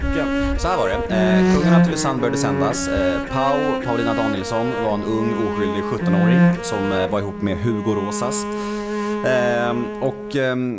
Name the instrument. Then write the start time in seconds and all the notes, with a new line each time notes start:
cello
0.01 C#4
0.56 A#3
1.09 F#3
1.60 F3
1.91 D#3
2.17 C#3
2.72 C#4
3.27 C4
3.84 C#4
4.37 A#3
4.89 G#3
6.00 F3
6.55 A#3
7.08 G#3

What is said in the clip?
bloggen. Så här var det. Eh, Kungen av Tylösand började sändas. Eh, Pau, Paulina Danielsson, var en ung oskyldig 17-åring som eh, var ihop med Hugo Rosas. Eh, och eh,